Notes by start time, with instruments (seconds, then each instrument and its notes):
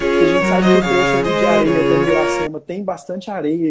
0.00 cello C#4, viola F4, violin G#4 C#5
0.40 cello F#3, viola F#4, violin A#4
0.62 violin C5 D#5
0.81 cello C#3, viola G#4, violin C#5 F5
1.24 cello G#3, violin C5 D#5
1.45 viola F#4
1.64 cello C#3, viola F4, violin G#4 C#5
2.07 cello A#3, violin A#4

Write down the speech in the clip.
que a gente sabe que o trecho ali de areia até Miracema tem bastante areia